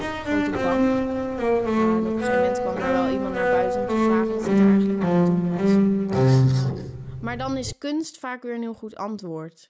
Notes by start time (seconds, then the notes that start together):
0.00 D#4
0.25 D4
0.55 C4
1.38 A#3
1.66 A3
2.20 B3
2.79 C4
3.34 B3
3.88 A3
4.46 G3
5.02 F3
5.57 G3
6.13 C3